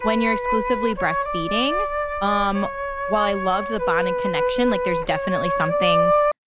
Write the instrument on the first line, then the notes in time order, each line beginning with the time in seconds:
flute
0.00 B4
0.96 C#5
1.23 D5
2.53 C#5
3.78 B4
5.07 C#5
5.69 D5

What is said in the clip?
When you're exclusively breastfeeding, um while I loved the bond and connection, like there's definitely something